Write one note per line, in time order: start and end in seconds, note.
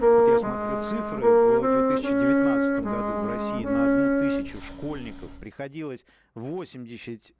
0.00 0.41 A#3
0.41 1.21 G#3
1.21 1.60 A#3
1.60 2.01 C4
2.01 2.82 C#4
2.84 3.62 G#3
3.62 4.43 C#4